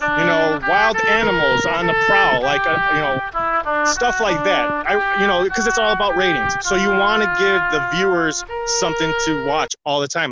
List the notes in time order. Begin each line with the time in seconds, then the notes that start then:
0.00 D4
0.61 G4
0.93 A4
1.19 A#4
1.80 A4
2.41 G4
3.33 E4
3.64 D4
3.95 F#4
4.26 D4
4.85 G4
5.49 F#4
6.07 G4
6.64 F4
8.48 A#4